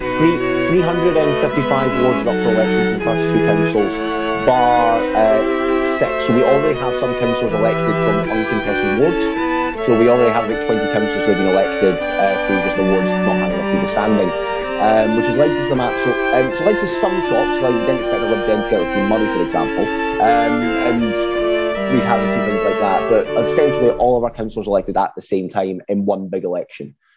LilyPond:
<<
  \new Staff \with { instrumentName = "violin" } { \time 4/4 \tempo 4 = 80 b'8 cis''8 dis''4 e''4 fis''4 | gis''4 fis''2 e''4~ | e''4 dis''4 e''4 g''4 | a''4 e''4 fis''2 |
g''4 a''4 ais''2 | a''8 ais''8 g''4 a''2 | g''2 a''4 f''4 | d''4 e''2 d''4 | }
  \new Staff \with { instrumentName = "violin" } { \time 4/4 fis'4 b'2 a'4 | gis'4 cis''4 b'4 g'4 | c''4 b'2. | a'8 b'8 cis''4 d''2~ |
d''1~ | d''4 c''2 d''4~ | d''4 c''8 ais'8 a'2 | d''2 cis''4 a'4 | }
  \new Staff \with { instrumentName = "viola" } { \time 4/4 dis'8 e'8 fis'4 b8 cis'8 dis'4 | e'2 dis'4 e'4 | fis'2 g'4 e'16 g'16 fis'8 | e'4 a'2. |
d'2 g'2 | f'4 g'4 f'2~ | f'4 e'2 d'8 e'8 | f'4 ais'4 a'8 g'8 fis'4 | }
  \new Staff \with { instrumentName = "cello" } { \time 4/4 b,4 b8 a8 gis4 fis4 | e4 a4 b8 c'4. | a4 b4 e4 e'8 d'8 | cis'8 b8 a4 d'4. cis'8 |
b4 fis4 g8 a8 ais8 c'8 | d'4 e'4 f'8 e'8 d'8 c'8 | ais4 c'4 cis'4 d'8 c'8 | ais8 a8 g4 a4 d4 | }
>>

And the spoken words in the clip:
three three hundred and fifty-five wards are up for election from the thirty-two councils, bar uh, six. So we already have some councillors elected from uncontested wards. So we already have about 20 councils that have been elected uh, through just awards not having enough people standing, um, which has led to some absolute, um, it's led to some shocks. Like we didn't expect a Lib Dem to get elected in Moray, for example. Um, and we have a few things like that. But ostensibly, all of our councillors elected at the same time in one big election,